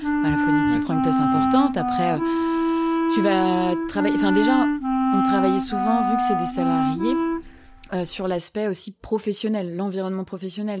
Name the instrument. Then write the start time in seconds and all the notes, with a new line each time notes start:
clarinet
0.00 D4
0.86 C4
1.73 B3
2.16 E4
3.93 D4
4.79 C4
5.66 B3
6.52 C4
6.95 E4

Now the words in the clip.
enfin, la phonétique Ouais, prend une place importante. Après euh, tu vas travailler enfin déjà on travaillait souvent vu que c'est des salariés euh, sur l'aspect aussi professionnel, l'environnement professionnel.